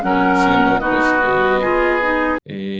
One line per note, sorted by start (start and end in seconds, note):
0.00 0.80 F#3
0.00 0.79 C#4
0.00 0.80 A#4
0.00 0.79 F#5
0.79 2.38 B3
0.79 1.19 D#4
0.79 1.59 F#4
0.79 2.37 D#5
1.22 1.61 F#4
1.61 2.00 F4
1.61 2.38 G#4
2.01 2.38 D#4